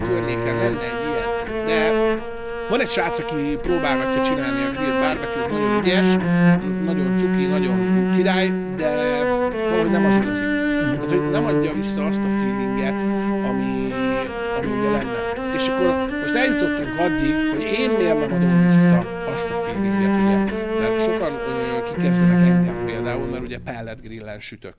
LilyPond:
\new Staff \with { instrumentName = "cello" } { \time 4/4 \tempo 4 = 82 ais,4 ais4 a4 ais4~ | ais4 c'4 cis'8 c'8 ais8 gis8 | fis8 f8 fis2. | b4 a8 g8 d'4 d4 |
g2. c'8 ais8 | gis8 ais8 c'4 d'4 dis'4 | a4 f4 ais4 g4 | a4 ais4 f4 ais,4 | }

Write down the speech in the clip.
környéken lenne egy ilyen. De van egy srác, aki próbálgatja csinálni a grilled barbecue-t, nagyon ügyes, nagyon cuki, nagyon király, de valahogy nem az igazi. Uh-huh. Tehát, hogy nem adja vissza azt a feelinget, ami, ami ugye lenne. És akkor most eljutottunk addig, hogy én miért nem adom vissza azt a feelinget, ugye, mert sokan ö, kikezdenek engem például, mert ugye pellet grillen sütök.